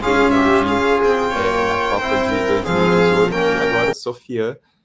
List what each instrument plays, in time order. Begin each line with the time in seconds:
0.00 double bass C#4, trombone F4, viola G#4, violin F5
0.30 viola G4, violin E5
0.65 viola G#4, violin F5
1.02 double bass C4, violin G5
1.29 double bass A#3, viola C#5
1.97 double bass C4, trombone E4, viola C5
2.30 viola A#4
2.63 double bass F3, trombone C4, viola G#4, violin F5
3.31 double bass A#3, trombone C#4, viola A#4, violin G5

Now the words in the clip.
dele, Nordin, é, na Copa de 2018 e agora o Sofian